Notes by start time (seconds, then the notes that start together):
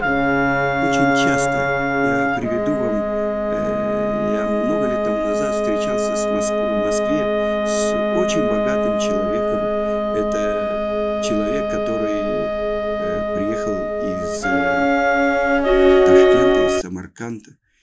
0.00 C#3 C#4 G#4 F5
2.41 G#3 C4 D#5
14.41 C#4 F5
15.62 F#4 D#5